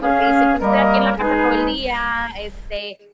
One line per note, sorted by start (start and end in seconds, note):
0.00 0.58 C#4
0.00 0.59 C#4
0.00 0.59 G#4
0.00 0.58 F5
0.60 1.16 G3
0.60 1.18 A#3
0.60 1.17 A#4
0.60 1.01 D#5
1.01 1.16 C#5
1.16 1.74 G#3
1.16 1.77 D#4
1.16 1.75 G#4
1.16 1.77 B4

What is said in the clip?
porque dicen, pues estoy aquí en la casa todo el día, este,